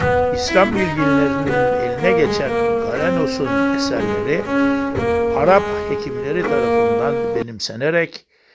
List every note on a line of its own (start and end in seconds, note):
0.00 0.47 B3
0.47 0.72 E4
0.74 0.97 D#4
0.97 1.47 C#4
1.48 1.97 B3
1.98 2.23 A#3
2.25 2.46 G#3
2.46 2.95 A#3
2.96 3.44 C4
3.44 3.94 C#4
3.98 4.45 G#3
4.45 4.95 C#4
4.97 5.44 A#3
5.44 6.43 G#3
6.46 7.42 A#3